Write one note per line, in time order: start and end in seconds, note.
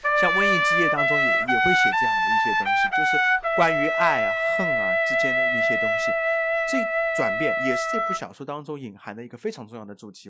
0.03 0.97 D5
0.97 1.45 E5
1.47 1.92 F#5
1.92 2.64 A5
2.65 2.89 G5
2.91 3.40 F#5
3.43 8.22 E5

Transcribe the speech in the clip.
像《瘟疫之夜》当中也也会写这样的一些东西，就是关于爱啊、恨啊之间的那些东西。这转变也是这部小说当中隐含的一个非常重要的主题。